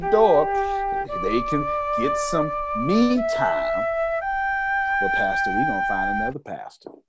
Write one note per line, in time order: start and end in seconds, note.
0.00 1.06 G4
1.07 3.16 D5
3.16 4.21 E5
4.21 6.31 G5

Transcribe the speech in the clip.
door, they can get some me time well, Pastor, we gonna find another pastor.